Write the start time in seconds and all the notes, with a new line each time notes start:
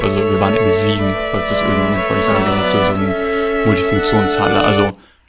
0.00 A3 A4 C#5 E5
0.98 B4 D5
1.47 G#3
1.95 A3 C#5
2.44 B3 D5
2.95 C#4 A4 E5
3.93 D4 F#5
4.41 D5